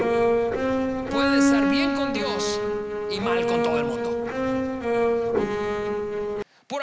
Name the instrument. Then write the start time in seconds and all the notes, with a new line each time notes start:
double bass
0.00 A#3
0.54 C4
1.08 C#4
2.14 G#3
3.22 A#3
4.31 C4
4.81 A#3
5.37 G#3